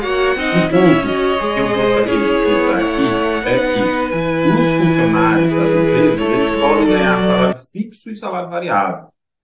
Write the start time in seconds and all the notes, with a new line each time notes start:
0.00 A#3 F#4 C#5 F#5
0.36 C4 D#4 D#5
0.69 C#4 E4 E5
0.75 C#5
1.04 F#4 D#5
1.38 G#3 G#4
1.73 C5
2.05 C#4 E4 G#4 C#5
2.44 B3
2.75 A3 C#5 F#5
3.43 B3 D#4 B4
4.11 E3 E4 G#5
5.48 G#4 B4
6.17 A3 A4 C#5
6.54 G#3
6.86 F#3 F#4 D5